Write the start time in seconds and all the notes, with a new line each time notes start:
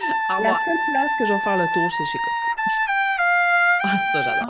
0.00 A5
1.90 A#5
2.56 A5
2.87 G5
3.18 F5
3.80 G5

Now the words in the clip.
Au La seule place que je vais faire le tour, c'est chez Costco. Ah, ça, j'adore.